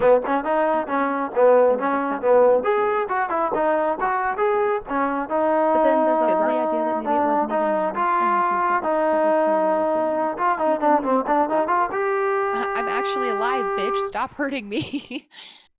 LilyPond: \new Staff \with { instrumentName = "trombone" } { \time 4/4 \tempo 4 = 136 b8 cis'8 dis'4 cis'4 b4 | cis'4 b4 gis'4 fis'8 e'8 | dis'4 fis'4 gis'4 cis'4 | dis'1 |
d'4 dis'4 f'2 | dis'2.~ dis'8 f'8 | dis'8 d'8 c'8 d'8 dis'8 f'8 g'4~ | g'1 | }